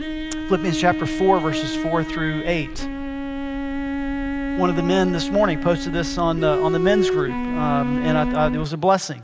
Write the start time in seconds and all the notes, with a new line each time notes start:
0.00 D#4
2.78 C#4
6.38 F#4
7.26 B3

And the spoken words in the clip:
Philippians chapter 4, verses 4 through 8. One of the men this morning posted this on the, on the men's group, um, and I, I, it was a blessing.